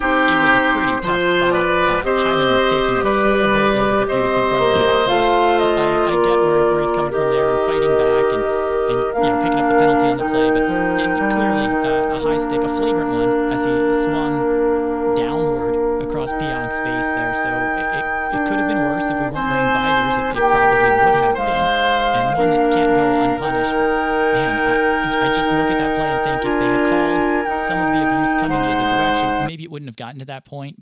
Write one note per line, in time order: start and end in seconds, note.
0.00 1.02 C4
0.00 1.00 D#4
0.00 1.01 G4
0.00 1.50 C5
1.02 2.03 F3
1.02 2.03 F4
1.02 1.53 C5
1.50 2.04 B4
1.50 2.01 D5
2.03 3.02 C4
2.03 5.06 G4
2.03 3.04 C5
2.03 3.04 D#5
3.02 4.04 G3
3.02 4.06 B4
3.02 4.06 D5
4.06 4.58 C4
4.06 6.09 C5
4.06 5.08 D#5
4.58 5.08 A#3
5.06 6.10 A3
5.06 7.10 F4
5.06 5.58 F5
5.58 6.09 D#5
6.09 7.11 A#3
6.09 19.31 A#4
6.09 7.10 D5
7.10 9.14 D#3
7.10 9.13 G4
7.10 9.13 D#5
9.13 10.15 A#3
9.13 10.18 D4
9.13 10.15 F5
10.18 10.67 D#3
10.18 12.21 D#4
10.18 12.19 G5
10.67 11.18 F3
11.18 11.69 G3
11.69 12.19 D#3
12.19 16.28 A#3
12.19 16.28 D4
12.19 16.25 F5
16.25 22.37 D#4
16.25 18.31 D#4
16.25 19.30 G5
18.31 19.33 D4
19.33 20.35 C4
19.33 20.34 C5
19.33 20.35 G#5
20.34 21.36 A#3
20.34 21.33 G4
20.34 21.36 G5
21.33 22.35 G#3
21.33 22.35 C5
21.33 23.40 F5
22.35 23.37 A#3
22.35 23.39 D4
22.35 28.49 A#4
23.40 25.44 D#3
23.40 26.41 D#4
23.40 26.44 G5
25.44 26.43 D#4
26.41 27.44 D4
26.41 27.43 F4
26.41 27.44 G#5
27.44 29.49 D#4
27.44 28.47 D#4
27.44 28.46 G5
28.47 29.49 G#3
28.47 29.49 C5
28.47 29.49 F#5